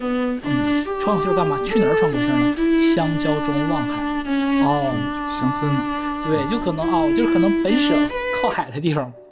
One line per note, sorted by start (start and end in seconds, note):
0.00 0.39 B3
0.44 0.85 D4
0.85 1.70 G4
1.70 2.12 A4
2.12 2.55 D4
2.57 2.98 E4
2.98 4.25 D4
4.25 4.67 C#4
4.67 6.80 D4
6.82 7.67 E4
7.68 8.09 D4
8.09 8.52 B4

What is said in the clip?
嗯，喘口气儿干嘛？去哪儿喘口气儿呢？香蕉中望海。哦，乡村呢？对，就可能哦，就是可能本省靠海的地方